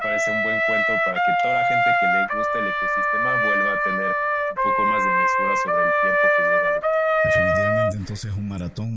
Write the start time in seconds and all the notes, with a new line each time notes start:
0.00 E5
1.15 F5
2.28 D5
4.56 C5
5.67 D5
6.82 D#5